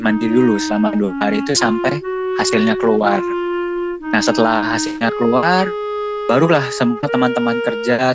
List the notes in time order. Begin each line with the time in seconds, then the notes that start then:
0.00 D#4
1.01 C#4
1.54 F4
2.00 F#4
3.00 F4
3.99 D#4
5.01 G#4
7.04 A#4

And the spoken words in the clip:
mandiri dulu selama dua hari itu sampai hasilnya keluar nah setelah hasilnya keluar barulah semua teman-teman kerja